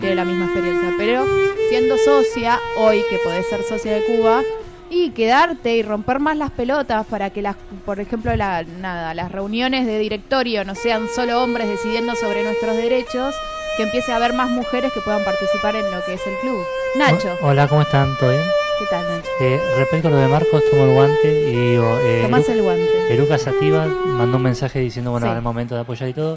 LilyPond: \new Staff \with { instrumentName = "violin" } { \time 4/4 \tempo 4 = 78 f'4. g'8 a'4 ais'4~ | ais'4 a'4 f'2~ | f'1~ | f'2 ais'2~ |
ais'4 dis''2 d''4~ | d''4 c''2 d''4~ | d''4 c''4 ais'8 a'4. | b'4 a'4. g'8 fis'4 | }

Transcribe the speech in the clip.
tiene la misma experiencia, pero siendo socia, hoy que podés ser socia de Cuba, y quedarte y romper más las pelotas para que las, por ejemplo, la, nada, las reuniones de directorio no sean solo hombres decidiendo sobre nuestros derechos, que empiece a haber más mujeres que puedan participar en lo que es el club. Nacho, Ho- Hola, ¿cómo están? ¿Todo bien? ¿qué tal Nacho? Eh, respecto a lo de Marcos, tomo el guante y digo... Eh, Tomás el guante. Eruca Sativa mandó un mensaje diciendo, bueno, Sí. ahora es el momento de apoyar y todo.